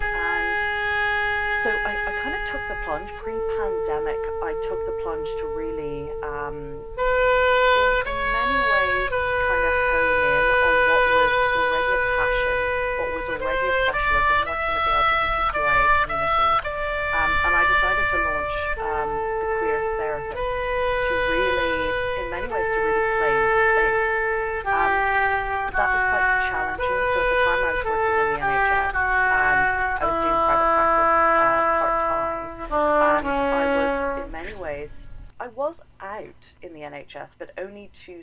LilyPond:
\new Staff \with { instrumentName = "oboe" } { \time 4/4 \tempo 4 = 56 gis'2. a'4~ | a'2~ a'8 b'4 cis''8~ | cis''8 b'2.~ b'8~ | b'8 c''8 d''8 e''4 d''8 e''8 d''8~ |
d''4. a'4. b'4~ | b'4 a'2 g'4 | fis'4 b'4 a'8 g'8 fis'4 | e'2~ e'8 d'8 cis'4 | }